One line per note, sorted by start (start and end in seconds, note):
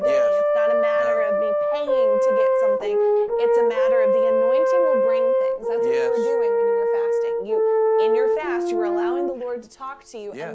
0.00 1.87 D5
1.87 2.80 C5
2.81 3.28 G#4
3.28 3.73 A#4
3.73 5.61 C5
5.62 7.48 A#4
7.48 8.42 A4
8.42 9.36 F4